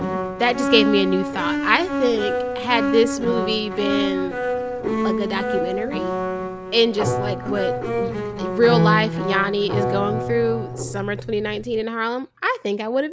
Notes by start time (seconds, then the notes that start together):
0.00 F#3
0.53 C#4
1.35 D4
1.86 C#4
2.17 B3
2.68 C#4
3.24 F#3
3.77 C#4
4.30 B3
4.87 A3
5.36 B3
5.91 F#3
7.03 B2
7.54 B3
7.84 A#3
8.12 G#3
8.37 F#3
8.66 E3
9.16 F#3
9.71 B2